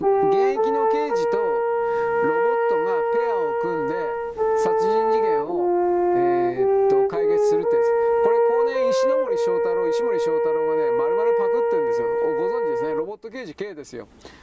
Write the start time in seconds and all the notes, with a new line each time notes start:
0.01 G4
0.55 A4
1.09 A#4
4.36 A4
5.48 F4
6.55 G4
7.12 G#4
7.63 A#4
8.72 C5
9.26 A#4